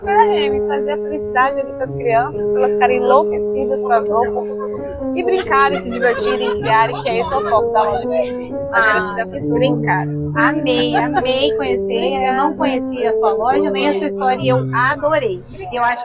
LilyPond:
\new Staff \with { instrumentName = "tuba" } { \time 4/4 \tempo 4 = 129 gis2. cis'4 | cis4 gis2.~ | gis2~ gis16 cis'8 c'8 ais8 gis16~ | gis16 fis4 gis4 cis4 fis8 gis16~ |
gis16 ais4 b4 cis'4 fis8.~ | fis16 d2 d'4.~ d'16 | b8 a8 g2 c'4 | a4 g2 c4 | }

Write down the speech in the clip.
Feira Remy, trazer a felicidade ali para as crianças, para elas ficarem enlouquecidas com as roupas e brincarem, se divertirem, criarem, que esse é o foco da loja Cresby. Fazer Ah, as crianças que brincarem. Amei, amei conhecer. Eu não conhecia a sua loja, nem a sua história, e eu adorei. Eu acho